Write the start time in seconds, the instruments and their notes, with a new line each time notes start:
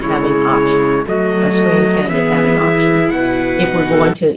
0.00 cello C#3, viola G#3, clarinet E4, trumpet C#5
1.06 cello F#3, viola A3, clarinet F#4, trumpet D#5
2.06 cello E3, viola B3, clarinet G#4, trumpet E5
2.60 viola E4
3.10 cello B2, clarinet B4, trumpet F#5
3.67 viola D#4
3.89 clarinet A4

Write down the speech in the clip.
having options a screening candidate having options if we're going to